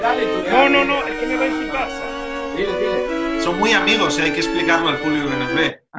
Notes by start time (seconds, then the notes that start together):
0.00 C4 D#4 A4 D#5
0.42 D4 F4 A#4 F5
0.87 D#4 F#5
1.75 A#3 C#4 C#5
2.61 B3 F#4 B4 D5
3.05 C#4 E4 E5
3.32 A4
3.49 D4 F#5
4.19 G5
4.37 C#4 E4 A5
4.81 D4 F#5
5.26 B3 B4 G5
5.47 E4 C#5